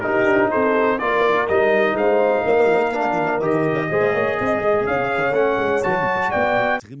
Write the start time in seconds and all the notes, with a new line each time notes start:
0.00 D#4 G4 A#4
0.24 D4
0.50 C4 A4 C5
0.98 A#3 F4 A#4 D5
1.48 G3 D#4 D#5
1.93 G#3 C5 F5
2.43 A#3 A#4
2.93 D4
3.41 D#3 G4 D#5
3.89 G#3 G#4 C5
4.13 A#3 C#5
4.38 C4 D#5
4.61 G#3
4.86 C#4 C#5 F5
5.32 A3 C#4 F#5
5.57 G#3
5.83 F#3 F#4 A5
6.30 B3 D5 G5